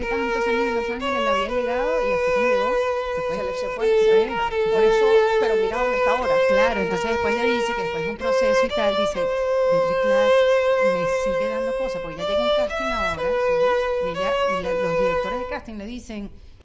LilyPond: \new Staff \with { instrumentName = "violin" } { \time 4/4 \tempo 4 = 123 ais'2 cis''4 b'4~ | b'2.~ b'8. a'16~ | a'8. ais'8 a'2~ a'8 b'16~ | b'8. c''4 ais'2~ ais'16~ |
ais'8. c''4 d''4 c''4~ c''16~ | c''1~ | c''4 d''4 e''4 b'4~ | b'4 cis''4 b'2 | }